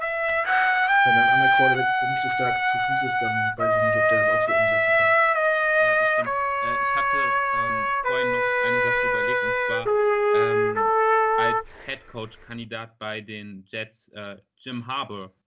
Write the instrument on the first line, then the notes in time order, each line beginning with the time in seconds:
trumpet
0.00 E5
0.45 F#5
0.88 G5
1.75 F#5
3.58 D#5
4.47 E5
5.34 D#5
6.25 C#5
8.04 B4
9.85 G#4
10.75 A4